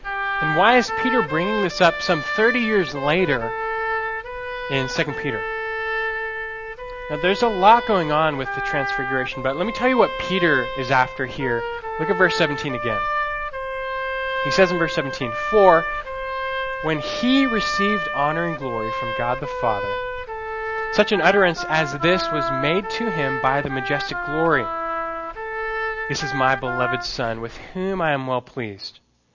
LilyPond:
\new Staff \with { instrumentName = "oboe" } { \time 4/4 \tempo 4 = 71 g'4 a'8 c''8 d''4. c''16 b'16 | a'4 b'4 a'2 | b'2 g'4 c''4~ | c''4. ais'8 a'4 d''4 |
c''2 d''4 c''4 | d''2 c''4 b'4 | a'4 g'8 f'8 e'4 a'4 | g'8 f'8 e'4 a'4 g'8 f'8 | }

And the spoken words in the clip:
And why is Peter bringing this up some 30 years later in 2 Peter? Now, there's a lot going on with the transfiguration, but let me tell you what Peter is after here. Look at verse 17 again. He says in verse 17, For when he received honor and glory from God the Father, such an utterance as this was made to him by the majestic glory. This is my beloved Son, with whom I am well pleased.